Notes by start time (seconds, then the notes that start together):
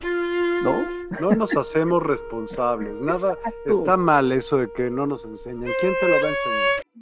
0.03 F4
1.13 A#4
5.66 C5
6.22 C#5